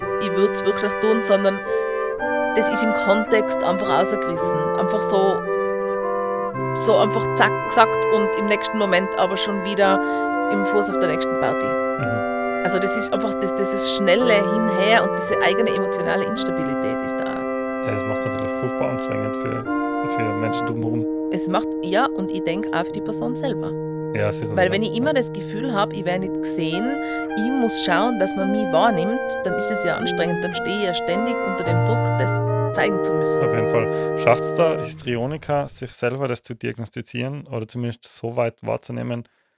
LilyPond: <<
  \new Staff \with { instrumentName = "trumpet" } { \time 4/4 \tempo 4 = 55 d''2 g''8 f''8 e''4 | d''2 c''2~ | c''4 f''4 e''4 f''4 | e''4 d''2 e''4~ |
e''2 f''4 g''4~ | g''1~ | g''8 f''8 g''2 f''8 g''16 gis''16 | f''4.~ f''16 dis''2~ dis''16 | }
  \new Staff \with { instrumentName = "horn" } { \time 4/4 b'4. c''8 d''4 c''4~ | c''4 b'4 g'4 a'4~ | a'4. b'8 c''4 d''4 | c''2 b'4 c''4~ |
c''2 ais'2~ | ais'1~ | ais'2 c''4. gis'8 | ais'4. gis'8 g'2 | }
  \new Staff \with { instrumentName = "trombone" } { \time 4/4 g'2 d'4 e'8 g'8 | a'4 g'8 f'8 e'2~ | e'4 f'4 g'2~ | g'4 a'4 g'2~ |
g'2 f'4 dis'4~ | dis'1~ | dis'1~ | dis'8 c'8 d'4 ais2 | }
  \new Staff \with { instrumentName = "tuba" } { \time 4/4 g4. a8 b4 c'4 | f4 g4 c4 a4~ | a4 d'4 c'4 b4 | c'4 f4 g4 c'4~ |
c'2 d'4 dis'4~ | dis'4 dis2. | dis'4. d'8 c'8 ais8 gis8 f8 | ais4 ais,4 dis2 | }
>>